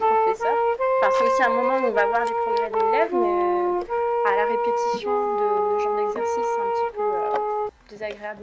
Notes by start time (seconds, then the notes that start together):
0.00 A4
0.39 A#4
0.77 C5
1.92 A#4
2.69 A4
3.07 F4
3.87 A#4
5.00 G#4
6.14 A#4
6.92 G#4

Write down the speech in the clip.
professeur. Enfin, c'est aussi un moment où on va voir les progrès de l'élève, mais euh, à la répétition de ce genre d'exercice, c'est un petit peu euh, désagréable